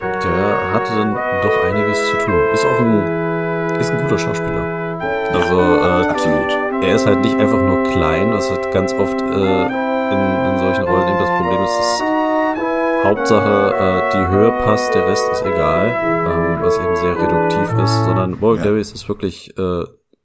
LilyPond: <<
  \new Staff \with { instrumentName = "trumpet" } { \time 4/4 \tempo 4 = 105 cis''2 dis''4 e''4 | c''4 b'2.~ | b'8. g''4 fis''4 d''4 e''16~ | e''1~ |
e''8 f''8 g''2 a''4 | ais''2 gis''4 fis''4 | e''4 dis''2 e''4~ | e''8 d''8 cis''4 b'4 a'4 | }
  \new Staff \with { instrumentName = "horn" } { \time 4/4 ais'2 b'2 | a'4 gis'2.~ | gis'8. a'2 g'4~ g'16~ | g'1~ |
g'4 c''2. | d''4 dis''4 b'4 cis''4~ | cis''4 b'2. | gis'4 a'4 gis'4 e'4 | }
  \new Staff \with { instrumentName = "trombone" } { \time 4/4 fis'2. e'4~ | e'1~ | e'4.~ e'16 d'2 c'16~ | c'1~ |
c'8 d'8 e'2 f'4~ | f'4 fis'4 e'4 cis'4 | fis'2. e'4~ | e'2 d'4 cis'4 | }
  \new Staff \with { instrumentName = "tuba" } { \time 4/4 fis2 b8 a8 gis4 | a4 e2.~ | e8. cis'4 d'4 b4 c'16~ | c'1~ |
c'2. f4 | ais4 dis'4 e'4 ais4~ | ais4 b4 a4 gis8 fis8 | e4 a4 e4 a,4 | }
>>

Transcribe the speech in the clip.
der hatte dann doch einiges zu tun. Ist auch ein, ist ein guter Schauspieler. Also ja, äh, absolut. Er ist halt nicht einfach nur klein, was halt ganz oft äh, in, in solchen Rollen eben das Problem ist, dass Hauptsache äh, die Höhe passt, der Rest ist egal, ähm, was eben sehr reduktiv ist, sondern Warwick ja. Davis ist wirklich, äh,